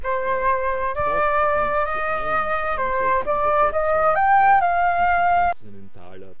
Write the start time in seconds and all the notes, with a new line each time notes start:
0.03 C5
0.94 D5
1.85 D#5
2.77 C5
3.25 D5
3.72 D#5
4.15 G5
4.61 F5